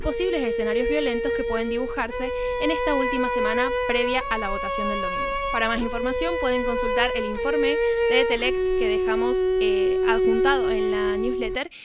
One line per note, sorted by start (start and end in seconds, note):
0.02 2.10 A#4
2.10 4.20 B4
4.20 5.78 C#5
5.79 7.35 B4
7.35 8.40 A#4
8.41 11.56 F#4